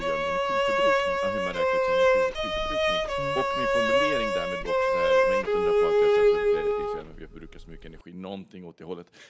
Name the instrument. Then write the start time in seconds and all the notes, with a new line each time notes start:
violin
0.00 C#5
1.53 C5
2.34 D#5
3.08 C#5
4.66 C5
5.44 G#4